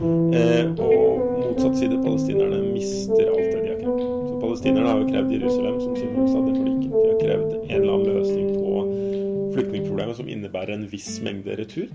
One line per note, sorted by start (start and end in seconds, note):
0.00 0.76 E3
0.77 1.15 A3
1.15 1.54 B3
1.56 2.31 C4
2.31 3.08 G3
3.08 3.83 A3
3.83 4.59 B3
4.63 5.40 C4
5.41 6.14 B3
6.14 6.91 C4
6.91 7.67 A3
7.71 10.02 G3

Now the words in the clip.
Eh, og motsatt side, palestinerne mister alt det de har krevd. Så Palestinerne har jo krevd Jerusalem som sin hovedstad, det får de ikke. De har krevd en eller annen løsning på flyktningproblemet som innebærer en viss mengde retur.